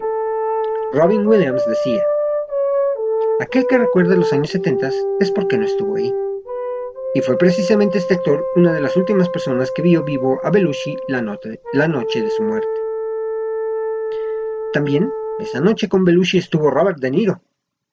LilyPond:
\new Staff \with { instrumentName = "horn" } { \time 4/4 \tempo 4 = 121 a'2 b'8 cis''8 d''4~ | d''4 cis''4 a'4 b'4 | a'4 g'2.~ | g'4 b'4 c''2~ |
c''1~ | c''2.~ c''8 ais'8 | a'1~ | a'1 | }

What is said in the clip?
Robin Williams decía, aquel que recuerda los años 70 es porque no estuvo ahí. Y fue precisamente este actor una de las últimas personas que vio vivo a Belushi la, noche de su muerte. También, esa noche con Belushi estuvo Robert De Niro,